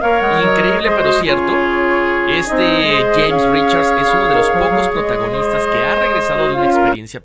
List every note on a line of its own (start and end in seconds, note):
0.00 0.21 A#3
0.00 0.82 A#4
0.00 0.83 C#5
0.00 0.20 F5
0.20 0.40 G#3
0.20 0.41 F#5
0.40 0.81 F#3
0.40 1.25 D#5
0.83 1.25 G#3
0.83 0.99 G#4
0.83 1.24 C5
0.99 1.20 F#4
1.25 2.48 C#3
1.25 2.45 F4
1.25 2.88 G#4
1.25 2.47 C#5
2.45 2.82 C4
2.45 2.84 D#4
2.45 3.29 D#5
2.82 3.23 G#3
2.82 6.31 G#4
2.89 3.28 C5
3.27 4.05 C#4
3.27 5.31 C#5
3.27 4.93 F5
4.05 4.26 C#3
4.32 4.52 D#3
4.52 4.69 F3
4.69 4.90 F#3
4.94 6.56 G#3
4.94 6.53 D#5
5.31 6.74 C5
6.34 6.53 F#4
6.53 6.95 C#4
6.53 6.94 F4
6.53 6.93 F5
6.74 6.94 A#4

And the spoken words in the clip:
increíble pero cierto. Este James Richards es uno de los pocos protagonistas que ha regresado de una experiencia